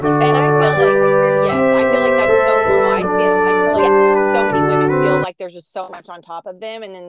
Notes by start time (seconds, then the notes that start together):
0.00 D3 F#4 A4 D5
0.75 G3 G4 B4
1.48 C4 C5 E5
1.88 B3
2.27 A3 A4
2.63 G3 B4
2.96 F#3 A4 D5
3.03 D4
3.74 G3 G4 C5
4.15 B4
4.50 D3 F#4 A4
4.88 C4 B4